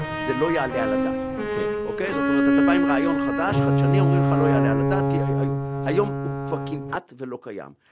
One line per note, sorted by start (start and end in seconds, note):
0.00 0.69 D#4
0.69 1.38 C4
1.38 2.07 G#3
2.10 3.49 C#4
3.51 6.96 C#3